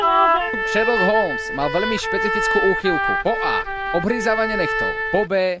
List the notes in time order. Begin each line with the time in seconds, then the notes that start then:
0.01 E4
0.39 A4
1.60 B4
2.02 A4
2.83 G4
3.26 A4
3.64 G4
4.07 A4